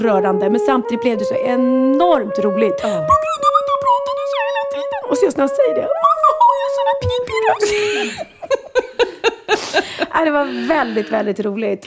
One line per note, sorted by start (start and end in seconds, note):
0.00 0.83 G#4
0.83 1.11 A#4
1.13 2.25 C5
2.25 2.79 C#5
2.79 3.35 D#5
3.36 5.04 C#5
5.04 5.32 B4
5.35 5.60 C#5
5.60 5.88 D#5
5.88 6.15 E5
6.15 6.43 D#5
6.45 7.00 C#5
7.00 7.28 B4
7.29 7.56 A4
7.56 8.12 G#4